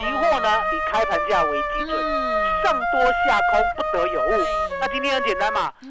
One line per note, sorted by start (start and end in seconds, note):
0.01 0.92 D#5
0.92 1.86 D5
1.87 2.80 D#5
2.80 3.74 F5
3.74 4.68 D#5
4.69 5.62 C#5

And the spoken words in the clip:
期货呢以开盘价为基准，上多下空不得有误。那今天很简单嘛，